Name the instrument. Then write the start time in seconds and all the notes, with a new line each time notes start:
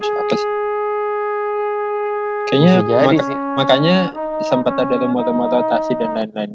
trombone
0.00 G#4
3.11 C#4
4.13 D#4
4.65 C#4
5.16 D#4